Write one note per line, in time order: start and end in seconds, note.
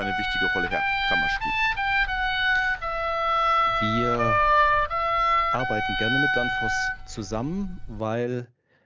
0.00 0.70 F#5
0.70 1.40 G5
1.40 1.75 A5
1.76 2.07 G5
2.07 2.77 F#5
2.81 4.18 E5
4.18 4.88 D5
4.89 5.58 E5
5.58 6.97 F#5